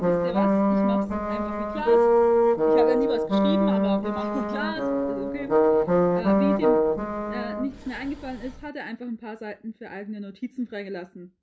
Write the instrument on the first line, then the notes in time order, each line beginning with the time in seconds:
bassoon
0.00 F3
0.33 G3
1.09 G#3
1.85 A#3
2.56 D#3
3.28 G3
4.01 G#3
4.75 C#3
5.48 D#3
5.86 F3
6.23 G3
6.60 D#3
6.96 G#3